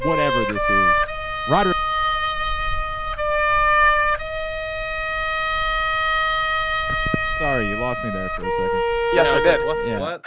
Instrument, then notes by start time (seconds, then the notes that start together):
oboe
0.00 C5
0.54 D5
1.06 D#5
3.17 D5
4.18 D#5
8.42 A#4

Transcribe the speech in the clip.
whatever this is. Roderick. Sorry, you lost me there for a second. yes, Yeah, I, was did. like, what? Yeah. What?